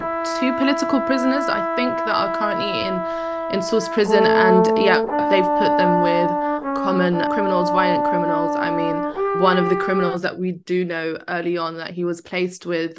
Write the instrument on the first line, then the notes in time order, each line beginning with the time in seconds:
trombone
0.00 E4
4.05 A3
5.10 D4
6.61 C#4
7.11 D4
9.15 G4